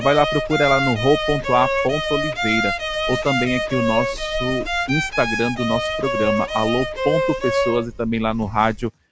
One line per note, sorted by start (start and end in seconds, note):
0.00 0.46 D#5
0.50 0.95 F5
0.95 1.41 D#5
1.43 1.89 C#5
1.89 2.35 D#5
2.35 2.78 F5
2.78 3.25 D#5
3.25 3.46 F5
3.46 3.69 D#5
3.69 4.15 C#5
4.17 4.63 D#5
4.65 4.88 F5
4.88 5.11 G5
5.12 5.56 G#5
5.56 6.02 D#5
6.02 6.48 C#5
6.48 6.94 D#5
6.95 7.40 C5
7.40 7.86 C#5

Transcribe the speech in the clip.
Vai lá, procura ela no ro.a.oliveira ou também aqui o nosso Instagram do nosso programa, alô.pessoas e também lá no rádio